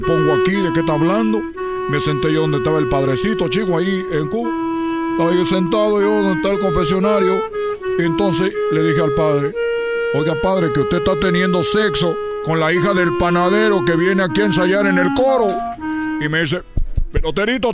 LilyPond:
\new Staff \with { instrumentName = "clarinet" } { \time 4/4 \tempo 4 = 118 fis'4 e'2 fis'4~ | fis'1~ | fis'8. e'2. dis'16~ | dis'8. gis'4 a'4 gis'8 fis'8 e'16~ |
e'8. gis'2 ais'4~ ais'16~ | ais'8. gis'2.~ gis'16~ | gis'4 f'2. | dis'4 cis'4 ais4 dis'4 | }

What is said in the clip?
pongo aquí, ¿de qué está hablando? Me senté yo donde estaba el padrecito, chico, ahí en Cuba. Estaba yo sentado yo donde está el confesionario. Y entonces le dije al padre, oiga padre, que usted está teniendo sexo con la hija del panadero que viene aquí a ensayar en el coro. Y me dice, peloterito,